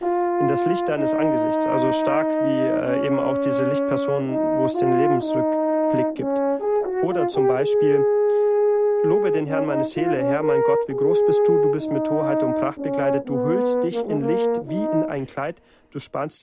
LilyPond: \new Staff \with { instrumentName = "horn" } { \time 4/4 \tempo 4 = 127 f'2 dis'2~ | dis'2 cis'2~ | cis'4 dis'4 f'4 dis'4~ | dis'4 cis'4 gis'8 fis'8 f'8 g'8 |
gis'1 | cis'8 dis'8 f'8 cis'8 ais'4 gis'4~ | gis'4 dis'2 cis'4 | b4. ais16 gis16 ais4 dis'4 | }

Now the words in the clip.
In das Licht deines Angesichts, also stark wie äh, eben auch diese Lichtpersonen, wo es den Lebensrückblick gibt. Oder zum Beispiel, Lobe den Herrn meine Seele, Herr mein Gott, wie groß bist du, du bist mit Torheit und Pracht begleitet, du hüllst dich in Licht wie in ein Kleid, du spannst